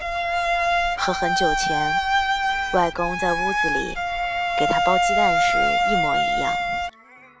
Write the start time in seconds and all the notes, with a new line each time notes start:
0.00 F5
0.97 G5
2.97 G#5
3.95 F5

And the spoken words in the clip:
和很久前外公在屋子里。给他剥鸡蛋时一模一样，